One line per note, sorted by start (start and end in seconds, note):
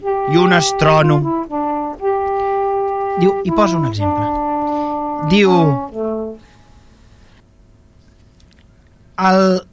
0.00 0.97 G4
0.97 1.20 F4
1.20 1.45 E4
1.46 1.96 D4
1.99 3.44 G4
3.44 3.93 E4
3.95 5.40 D4
5.40 5.89 C#4
5.89 6.38 A3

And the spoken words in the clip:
i un astrònom. Diu, i posa un exemple. Diu, el,